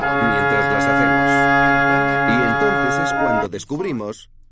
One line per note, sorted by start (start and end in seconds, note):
0.00 3.45 C#3
0.00 3.14 C#4
0.00 3.45 G#4
0.00 3.46 F5
3.14 3.46 D#4